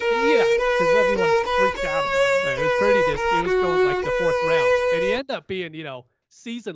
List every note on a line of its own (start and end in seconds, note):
0.00 0.58 A#4
0.58 1.15 B4
1.15 1.44 A#4
1.45 1.74 B4
1.76 2.56 C#5
2.56 3.14 B4
3.16 3.45 A#4
3.45 4.02 F#4
4.02 5.18 B4